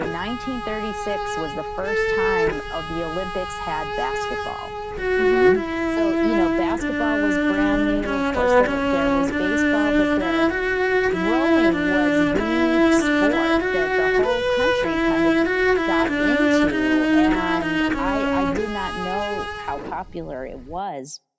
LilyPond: \new Staff \with { instrumentName = "cello" } { \time 4/4 \tempo 4 = 97 gis'2. a'4 | gis'1 | fis'4 e'2 d'4~ | d'4 cis'8 b8 cis'4 d'4~ |
d'8 e'8 fis'4 e'4 d'4 | e'4 d'8 e'8 fis'4 b'4 | e'4 fis'8 e'8 d'4 dis'4 | e'8 dis'8 cis'4 gis'2 | }